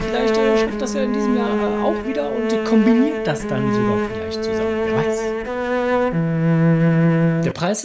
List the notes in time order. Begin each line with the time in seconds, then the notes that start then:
0.00 A3
0.69 G#3
2.03 A3
3.41 G#3
4.09 A3
5.45 B3
6.11 E3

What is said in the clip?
vielleicht äh, schafft das ja in diesem Jahr äh, auch wieder und kombiniert das dann sogar vielleicht zusammen. Wer weiß. Der Preis